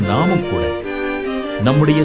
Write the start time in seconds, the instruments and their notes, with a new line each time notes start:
0.00 cello A3, viola F4, violin C5 F5
0.39 cello A#3, violin A#4 D5
0.81 cello B3, viola D4, violin G4 G5
1.23 viola C4, cello C4, violin D#5
1.42 cello A#3, viola D4, violin D5
1.63 cello G#3, viola D#4, violin G#4 C5
1.84 violin A#4 D5